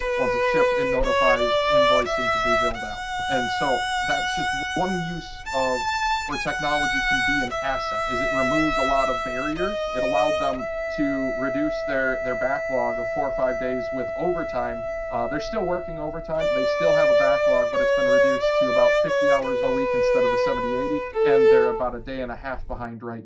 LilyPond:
\new Staff \with { instrumentName = "violin" } { \time 4/4 \tempo 4 = 88 b'4. cis''8 d''4 e''4 | fis''1 | a''4~ a''16 gis''16 fis''4. e''4~ | e''2 dis''4. e''8~ |
e''1~ | e''1 | d''2 cis''4 d''4 | cis''8 b'2~ b'8 a'4 | }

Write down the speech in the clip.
Once it's shipped, it notifies invoicing to be billed out. And so that's just one use of where technology can be an asset is it removed a lot of barriers? It allowed them to reduce their their backlog of four or five days with overtime. Uh, they're still working overtime. They still have a backlog but it's been reduced to about 50 hours a week instead of the 70 80 and they're about a day and a half behind right